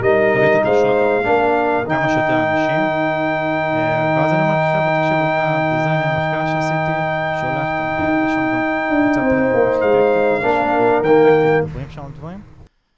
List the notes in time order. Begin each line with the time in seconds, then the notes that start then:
0.00 G3 D#4 A#4 D#5
0.64 G#3 C5 F5
1.23 A#3 D4 A#4
1.86 D#3 D#4 G5
7.98 D#4
8.89 D4
9.20 C4 C5
9.54 A#3
9.80 G#3 F5
10.42 A#3 D4 A#4
11.01 D#3 A#3 G5